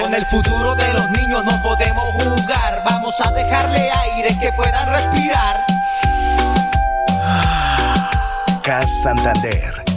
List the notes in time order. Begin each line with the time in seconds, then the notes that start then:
0.00 G5
2.60 F5
4.31 G5
8.60 G#5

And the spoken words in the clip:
Con el futuro de los niños no podemos jugar. Vamos a dejarle aire que puedan respirar. CAS Santander.